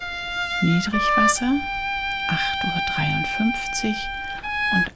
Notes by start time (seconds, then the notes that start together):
0.00 F5
0.92 D5
1.35 G5
4.42 G#5